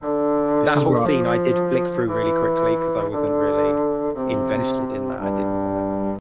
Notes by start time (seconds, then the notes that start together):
0.01 D3
1.03 F3
2.06 E3
3.11 D3
4.14 C3
5.18 G2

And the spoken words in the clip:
that is whole where I- scene I did flick through really quickly because I wasn't really Mm. invested in that. I didn't want to.